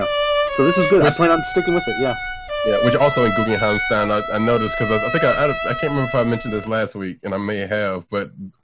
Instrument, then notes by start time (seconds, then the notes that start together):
violin
0.01 D5
0.48 C#5
1.01 F#5
2.48 D5
2.99 E5
3.48 F#5
3.96 E5